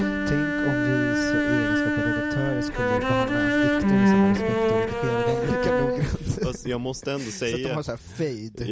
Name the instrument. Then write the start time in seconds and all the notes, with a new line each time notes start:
cello
0.00 D4
2.75 B3
3.01 C4
3.28 D4
3.81 G3
4.37 A3
4.88 A#3
5.47 B3